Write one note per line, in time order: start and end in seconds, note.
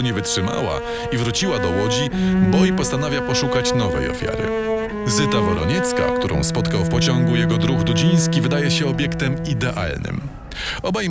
0.00 1.40 A#3
1.40 2.10 B3
2.11 2.81 F#3
2.81 4.19 B3
4.19 4.89 A3
4.90 5.58 G#3
5.58 6.28 B3
6.31 9.80 E3